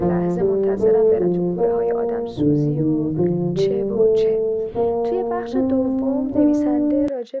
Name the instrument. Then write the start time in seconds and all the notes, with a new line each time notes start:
tuba
0.00 F3
0.39 G3
0.80 A3
1.18 F3
1.57 A#3
2.37 D3
2.75 D#3
3.17 F3
3.55 G3
3.94 A3
4.74 A#3
5.52 C4
6.34 D4